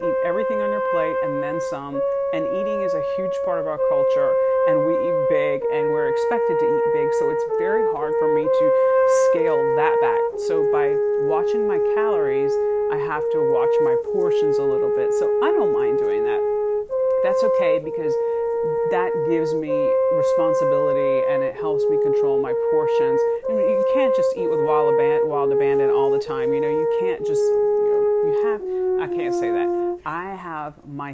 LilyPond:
\new Staff \with { instrumentName = "horn" } { \time 4/4 \tempo 4 = 64 c''2 cis''2 | c''2 ais'2 | a'8 ais'8 c''4 ais'4 gis'4~ | gis'2 ais'4 gis'4~ |
gis'2 c''4 ais'4~ | ais'4 c''2 gis'4 | ais'4 c''4 ais'4 gis'4 | ais'4 gis'4. fis'8 f'4 | }